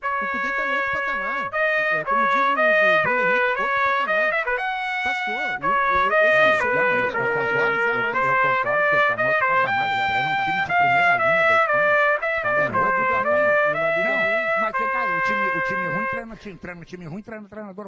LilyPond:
\new Staff \with { instrumentName = "trumpet" } { \time 4/4 \tempo 4 = 118 cis''2. dis''4 | cis''4 dis''4 b'4 cis''4 | dis''8 e''16 b'16 fis''2 cis''4 | dis''4 b'4 ais'2 |
c''4 d''4 dis''8 c''8 g''4~ | g''4 f''4 e''4 d''4 | e''8 d''8 c''4 d''4 e''4~ | e''4 c''2. | }